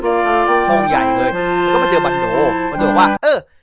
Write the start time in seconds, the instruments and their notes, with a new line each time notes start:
0.00 bassoon A#3, clarinet F4, oboe D5, flute F5
0.24 bassoon A3
0.46 bassoon A#3, flute G5
0.67 bassoon G3
0.89 bassoon C4, clarinet E4, oboe C5
1.31 bassoon F3, clarinet F4, flute A5
2.28 clarinet E4
2.73 bassoon G3, clarinet D4, flute G5
2.95 oboe B4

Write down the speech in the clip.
ห้องใหญ่เลยแล้วก็ไปเจอบันโดบันโดบอกว่า เออ